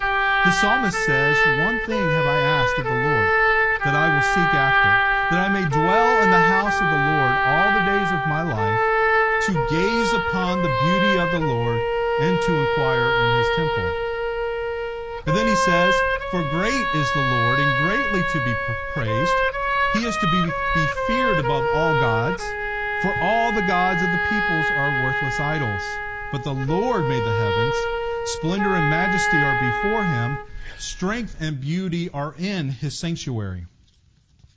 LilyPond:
\new Staff \with { instrumentName = "oboe" } { \time 4/4 \tempo 4 = 63 g'4 a'4 b'4 a'4 | g'2 a'4 g'4~ | g'4 a'4 ais'4 c''4 | ais'1 |
c''4 cis''2. | c''8 cis''8 dis''8 cis''8 c''8 ais'4 gis'8~ | gis'1 | ais'2 gis'2 | }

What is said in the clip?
The psalmist says, One thing have I asked of the Lord that I will seek after, that I may dwell in the house of the Lord all the days of my life, to gaze upon the beauty of the Lord and to inquire in his temple. And then he says, For great is the Lord and greatly to be praised. He is to be, be feared above all gods, for all the gods of the peoples are worthless idols. But the Lord made the heavens. Splendor and majesty are before him. Strength and beauty are in his sanctuary.